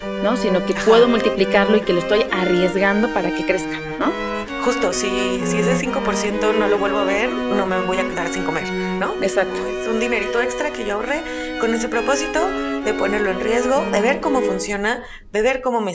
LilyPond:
<<
  \new Staff \with { instrumentName = "violin" } { \time 4/4 \tempo 4 = 131 d''2 dis''4 d''4 | dis''4 f''4 g''2~ | g''8. e''4 fis''4 dis''4 cis''16~ | cis''8. dis''4 b'4 cis''4 dis''16~ |
dis''8. cis''4 fis''2 dis''16~ | dis''1 | fis''2 gis''4 e''4 | fis''4 dis''2 b'4 | }
  \new Staff \with { instrumentName = "violin" } { \time 4/4 b'2 c''4 b'4 | c''4 ais'2.~ | ais'8. b'4 cis''4 fis'4 gis'16~ | gis'8. ais'4 gis'4. fis'8.~ |
fis'2~ fis'8. ais'4 b'16~ | b'1~ | b'4. a'8 gis'2 | fis'4. gis'8 ais'4 gis'4 | }
  \new Staff \with { instrumentName = "viola" } { \time 4/4 g'1~ | g'4 f'4 dis'2~ | dis'4.~ dis'16 cis'4 b4~ b16~ | b8. ais4 dis'4 cis'4 b16~ |
b8. ais8 b8 cis'4 fis'4~ fis'16~ | fis'1 | dis'2. cis'4~ | cis'4 b4 ais4 dis'4 | }
  \new Staff \with { instrumentName = "cello" } { \time 4/4 g2 c'4 g4 | c'4 d'4 dis'4.~ dis'16 dis16~ | dis8. gis4 ais4 b4 f16~ | f8. g4 gis4 ais4 b16~ |
b8. fis8 gis8 ais4 fis4 b16~ | b1~ | b2 c'4 cis'4 | ais4 b4 g4 gis4 | }
>>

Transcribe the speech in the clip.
¿no? Sino que puedo multiplicarlo y que lo estoy arriesgando para que crezca, ¿no? Justo, si, si ese 5% no lo vuelvo a ver, no me voy a quedar sin comer, ¿no? Exacto. es un dinerito extra que yo ahorré con ese propósito de ponerlo en riesgo, de ver cómo funciona, de ver cómo me